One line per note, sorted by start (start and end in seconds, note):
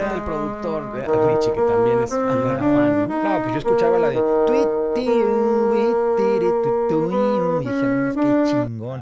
0.00 1.03 G#3
1.05 1.55 D#3
1.55 2.07 A#3
2.09 2.59 C4
2.59 3.08 D4
3.08 3.60 D#4
3.63 4.12 A#3
4.12 5.02 D#3
5.05 7.09 A#3
7.09 7.61 B3
7.64 8.14 C#4
8.14 8.66 D4